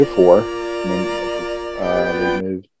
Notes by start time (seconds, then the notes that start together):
0.00 A#3 F4 D5 A#5
1.81 B3 G4 G5
2.10 F4